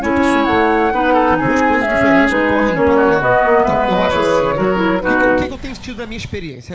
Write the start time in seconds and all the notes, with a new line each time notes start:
0.00 C#4 E4 C#5 G#5
0.45 A3 F#5
0.92 B3 D#4 B4
1.13 A4
1.36 C4 G#4 G#5
1.81 C#4 E5
2.27 G#3 D#4 B4
2.71 A#3 C#4 C#5
2.96 F#4
3.20 B3 D#5
3.44 A#3
3.63 G#3 B4 E5
3.89 F#3 D#5
4.09 E3 G#4 C#5
4.55 F#3 F#4 A#4
4.75 E4
4.99 B2 D#4 F#4 B4